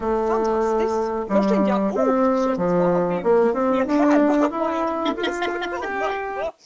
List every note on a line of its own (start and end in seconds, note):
0.00 1.26 A3
1.28 1.93 G3
1.94 2.57 C4
2.57 3.21 F3
3.23 3.53 A#3
3.53 3.86 C4
3.86 4.50 D4
4.50 5.15 E4
5.16 5.80 F4
5.81 6.45 G4